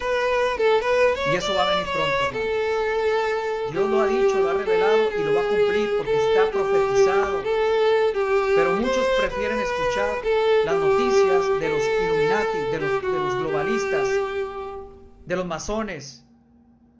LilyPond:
\new Staff \with { instrumentName = "violin" } { \time 4/4 \tempo 4 = 129 b'4~ b'16 a'8 b'8. cis''8 d''4 | cis''4 a'2. | g'2 a'4 gis'4~ | gis'4 a'4 g'2 |
a'4. g'4. c''4 | b'2 a'4 g'4~ | g'4 a'2~ a'8 g'8 | fis'4 g'2. | }